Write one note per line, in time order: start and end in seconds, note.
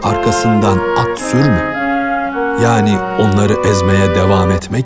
0.00 0.60 A3
0.00 1.16 F4
0.00 0.57 C5
0.00 0.61 F5
0.59 1.18 A#3
0.59 1.16 A#4
0.59 1.18 C#5
1.17 1.75 C4
1.17 1.73 D#4
1.17 2.30 G#4
1.17 1.73 D#5
1.73 2.87 C#4
1.73 2.33 C#4
1.73 2.31 F5
2.30 2.90 A#3
2.30 2.87 F#4
2.30 3.46 F#5
2.87 3.47 F#3
2.87 4.02 F#4
2.87 3.44 A#4
3.45 4.59 B3
3.45 4.59 B4
3.45 4.59 D5
4.06 4.59 G4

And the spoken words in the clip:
arkasından at sürme. Yani onları ezmeye devam etme